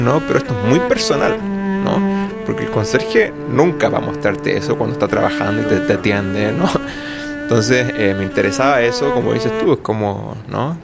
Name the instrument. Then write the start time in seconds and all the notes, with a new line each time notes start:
cello
0.00 C#4
0.45 B3
0.94 A3
1.39 G3
2.28 A3
3.25 D3
5.08 D4
5.99 C#4
6.93 D4
8.31 C#4
8.75 B3
9.21 A3